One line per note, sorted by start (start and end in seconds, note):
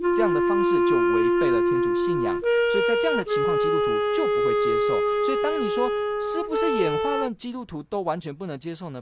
0.00 2.42 F4
2.42 3.23 A#4
3.26 6.49 G#4
6.49 7.28 A4